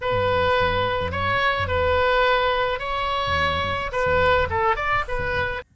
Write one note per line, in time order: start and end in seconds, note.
0.01 1.11 B4
1.11 1.67 C#5
1.67 2.79 B4
2.79 3.91 C#5
3.92 4.48 B4
4.50 4.76 A4
4.76 5.04 D5
5.07 5.62 B4